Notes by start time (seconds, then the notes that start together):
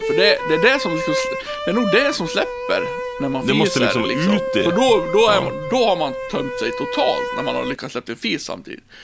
0.00 A4
0.36 B4
0.71 C5
1.45 D5
2.19 B4
3.62 C5
6.31 B4